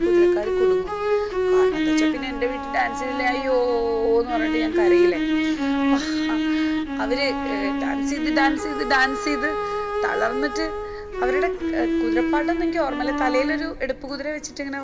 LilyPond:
\new Staff \with { instrumentName = "viola" } { \time 4/4 \tempo 4 = 140 f'4 fis'4 gis'4 fis'4 | dis'4 cis'2.~ | cis'2 dis'4 f'4 | dis'4 cis'4 dis'2 |
cis'2. dis'4 | gis'1~ | gis'2 fis'4 e'4~ | e'2 d'2 | }